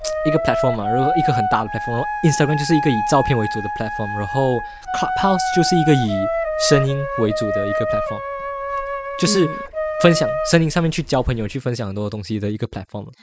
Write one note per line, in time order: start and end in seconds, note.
0.00 0.35 D#5
0.35 0.76 E5
0.80 1.61 F#5
1.61 4.84 G#5
4.84 6.06 F#5
6.07 6.44 E5
6.44 6.85 D#5
6.87 7.27 C#5
7.27 8.06 D#5
8.06 9.68 C#5
9.73 10.54 D#5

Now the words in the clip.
一个 platform 嘛，然后一个很大的 platform，然后 Instagram 就是一个以照片为主的 platform，然后 Clubhouse 就是一个以声音为主的一个 platform，就是嗯 分享声音上面去交朋友、去分享很多东西的一个 platform。